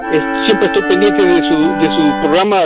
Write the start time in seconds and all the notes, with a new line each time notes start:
0.00 C#4 E4 A4 G5
0.77 D4 F#5
1.59 G3 B4 G5